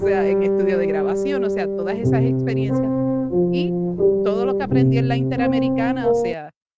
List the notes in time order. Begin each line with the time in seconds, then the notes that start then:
0.00 G3
2.03 C3
2.68 C4
3.30 F3
3.98 G3
4.70 C3
5.36 C4
6.02 A#3